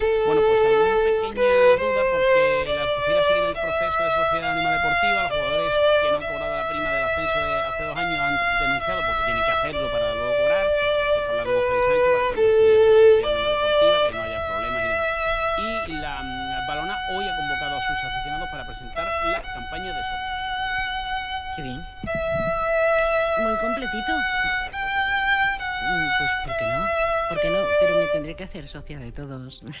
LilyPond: \new Staff \with { instrumentName = "violin" } { \time 4/4 \tempo 4 = 68 a'4. b'8 c''4 d''4 | e''4 f''4 d''4 e''4~ | e''4 f''4 e''4 d''4~ | d''4 b'4 a'4 d''4 |
e''2 fis''2~ | fis''4. e''8 fis''2~ | fis''4 e''2 fis''4 | g''4 fis''4 e''4 d''4 | }